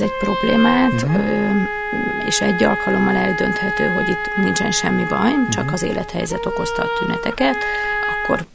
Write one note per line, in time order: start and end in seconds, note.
0.00 1.05 C5
1.07 6.29 G#4
6.29 7.34 A#4
7.37 8.43 G#4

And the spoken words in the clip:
egy problémát, uh-huh és egy alkalommal eldönthető, hogy itt nincsen semmi baj, uh-huh. csak az élethelyzet okozta a tüneteket, akkor,